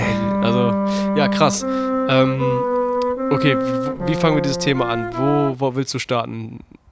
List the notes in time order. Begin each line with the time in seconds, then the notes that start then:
0.00 G3
1.59 C4
2.37 B3
3.15 C4
3.99 F3
4.73 F4
5.12 E4